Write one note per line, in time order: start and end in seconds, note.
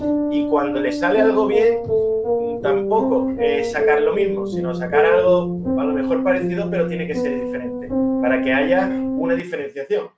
0.00 1.12 D4
1.15 1.51 C4
1.51 1.87 A#3
1.87 2.24 A3
2.24 2.61 A#3
2.63 2.98 G3
2.98 3.35 C4
3.38 3.75 A#3
3.77 4.14 A3
4.14 4.51 G3
4.51 4.89 F3
4.91 5.25 A3
5.25 5.62 F3
5.64 6.39 C4
6.39 7.14 F3
7.14 7.89 B3
7.89 9.39 C4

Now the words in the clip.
Y cuando le sale algo bien, mm, tampoco es sacar lo mismo, sino sacar algo a lo mejor parecido, pero tiene que ser diferente, para que haya una diferenciación.